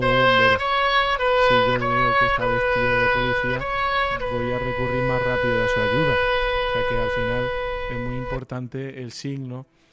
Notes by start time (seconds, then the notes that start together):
0.01 C5
0.58 C#5
1.18 B4
1.80 C#5
2.40 B4
3.59 C#5
4.20 B4